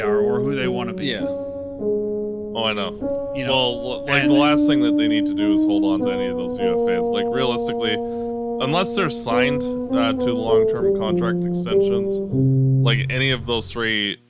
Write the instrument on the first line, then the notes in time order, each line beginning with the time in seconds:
tuba
0.00 G#3
0.60 F#3
1.19 C#4
1.79 G#3
3.01 C#4
4.21 D4
5.38 D#4
5.99 B3
6.58 A#3
9.29 B3
9.89 C4
10.16 B3
10.47 A3
10.80 G3
11.07 F3
11.69 G3
12.31 C3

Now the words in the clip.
are or who they want to be. Yeah. Oh, I know. You know, well, l- like and- the last thing that they need to do is hold on to any of those UFAs. Like realistically, unless they're signed uh, to long-term contract extensions, like any of those three